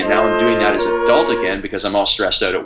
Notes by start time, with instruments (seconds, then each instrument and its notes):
0.00 bassoon A3, clarinet F4, oboe C5, flute D#5
0.76 bassoon A#3, oboe A#4, flute C#5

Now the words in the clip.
And now I'm doing that as an adult again because I'm all stressed out at